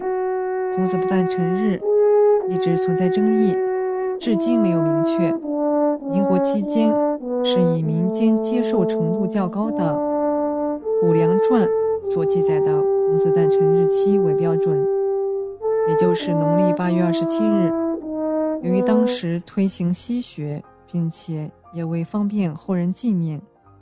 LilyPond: \new Staff \with { instrumentName = "horn" } { \time 4/4 \tempo 4 = 100 fis'2. gis'4 | fis'2. e'4~ | e'4 d'4 cis'4 d'4 | b4 a2. |
d'2 a'2 | g'1~ | g'2 a'4 d'4 | e'2 dis'4 b4 | }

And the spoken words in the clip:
孔子的诞辰日一直存在争议，至今没有明确。民国期间是以民间接受程度较高的《谷梁传》所记载的孔子诞辰日期为标准。也就是农历八月二十七日，由于当时推行西学，并且也为方便后人纪念，